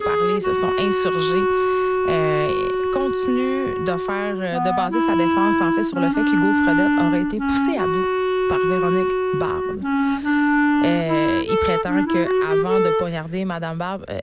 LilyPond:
\new Staff \with { instrumentName = "clarinet" } { \time 4/4 \tempo 4 = 147 gis'4 fis'2.~ | fis'1~ | fis'2. b4 | e'2~ e'8 cis'8 d'4~ |
d'2 cis'4 fis'4~ | fis'1 | cis'4 d'2 e'4 | a'4 d'8 e'8 fis'8 g'8 a'4 | }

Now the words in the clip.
parlé, se sont insurgés. Euh, continue de faire, euh, de baser sa défense en fait sur le fait qu'Hugo Fredette aurait été poussé à bout par Véronique Bard. Euh, il prétend que avant de poignarder Madame Barbe, euh,